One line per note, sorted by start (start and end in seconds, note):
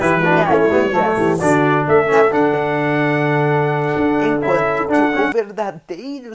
0.00 0.44 E3
0.00 0.21 E4
0.00 0.21 G4
0.00 0.44 B4
0.21 0.45 D4
0.21 0.44 F#4
0.44 0.69 A3
0.44 0.69 C#4
0.44 0.92 E4
0.44 1.37 C#5
0.69 0.92 G3
0.69 0.91 B3
0.91 1.16 F#3
0.91 1.38 A3
0.91 1.17 A4
1.17 1.40 E3
1.17 1.39 G4
1.39 1.87 D3
1.39 2.07 D4
1.39 1.85 F#4
1.39 1.86 D5
1.87 2.30 A3
1.87 5.32 A4
1.87 2.33 E5
2.07 2.30 C#4
2.30 3.93 D3
2.30 4.41 D4
2.30 4.41 F#5
3.95 4.41 D4
4.41 4.88 C#4
4.41 4.88 E4
4.41 4.87 E5
4.88 5.32 D4
4.88 5.12 D4
4.88 5.32 F#5
5.13 5.32 C#4